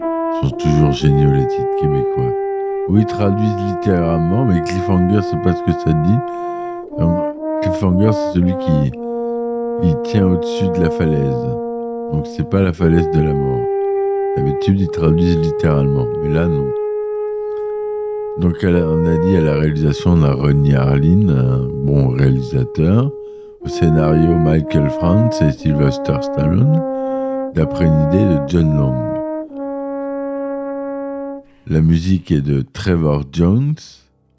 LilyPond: \new Staff \with { instrumentName = "horn" } { \time 4/4 \tempo 4 = 61 e'8 f'8 g'2 f'4~ | f'2. d'8 dis'8 | d'8 c'8 ais2.~ | ais4 g'2 gis'4~ |
gis'2. ais'4 | gis'1 | f'4 dis'4 cis'4 c'4 | cis'4 dis'4 cis'2 | }